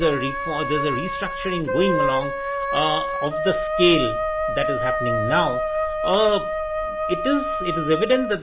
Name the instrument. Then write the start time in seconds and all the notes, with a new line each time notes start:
flute
0.00 C#5
1.66 C5
2.20 C#5
3.29 D#5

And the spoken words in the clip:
a reform, there's a restructuring going along uh, of the scale that is happening now. Uh, it is it is evident that